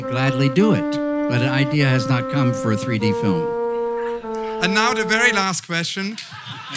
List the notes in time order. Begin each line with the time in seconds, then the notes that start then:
0.00 C4
0.57 D4
1.78 C4
2.99 A#3
4.21 A3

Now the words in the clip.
gladly do it. But an idea has not come for a 3D film. And now the very last question.